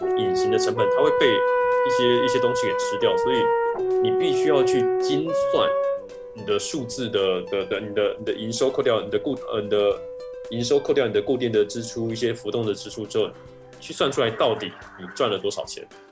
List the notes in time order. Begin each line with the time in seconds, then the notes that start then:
0.01 F#4
0.76 B4
3.00 A#4
3.76 F#4
5.25 C#5
6.00 B4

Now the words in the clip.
隐形的成本，它会被一些一些东西给吃掉，所以你必须要去精算。你的数字的的的，你的你的营收扣掉你的固呃你的营收扣掉你的固定的支出，一些浮动的支出之后，去算出来到底你赚了多少钱。